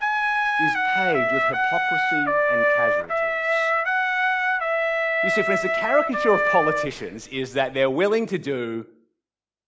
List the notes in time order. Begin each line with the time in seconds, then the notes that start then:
0.00 G#5
0.74 F#5
1.14 E5
1.52 F#5
2.26 D5
3.09 E5
3.85 F#5
4.60 E5
6.13 D5